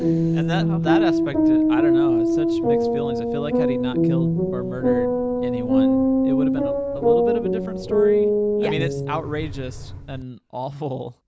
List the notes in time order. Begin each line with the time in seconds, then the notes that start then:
0.00 E3
0.85 E4
1.33 D#4
1.76 E4
2.63 A#3
3.51 B3
3.93 E3
4.36 F#3
4.82 B3
5.68 C4
6.57 C#4
7.02 A#3
7.42 F#3
7.89 G#3
8.76 C#3